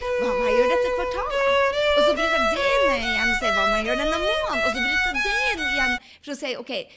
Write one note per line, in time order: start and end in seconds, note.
0.00 1.29 B4
1.30 1.73 C#5
1.73 2.15 D5
2.16 2.55 E5
2.55 2.98 C#5
3.02 3.41 F#5
3.41 3.84 E5
3.85 4.49 D#5
4.53 4.74 E5
4.74 5.14 F#5
5.14 5.57 G#5
5.57 5.98 F#5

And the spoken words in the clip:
hva må jeg gjøre dette kvartalet? Og så bryter jeg det ned igjen og sier hva må jeg gjøre denne måneden? Og så bryter jeg det igjen for å si OK,